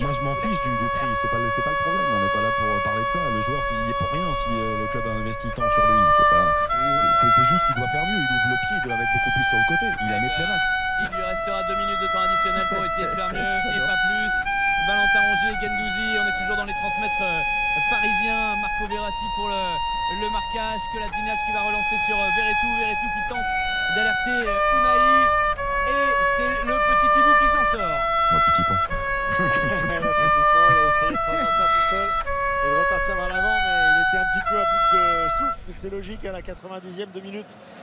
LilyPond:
\new Staff \with { instrumentName = "oboe" } { \time 4/4 \tempo 4 = 54 cis''1~ | cis''4 d''4 e''4 fis''4 | g''4 fis''4 e''2 | fis''4 g''4 fis''4 gis''4~ |
gis''4 ais''2 gis''4~ | gis''4 fis''4 d''4 cis''4 | d''4 e''4 cis''4 d''4 | e''4 cis''4 fis''4 e''4 | }